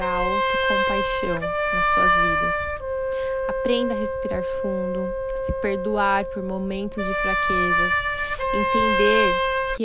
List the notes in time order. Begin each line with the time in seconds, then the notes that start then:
0.00 C5
1.41 D5
2.80 C5
6.97 D5
8.38 C5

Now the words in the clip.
a autocompaixão nas suas vidas. Aprenda a respirar fundo, se perdoar por momentos de fraquezas, entender que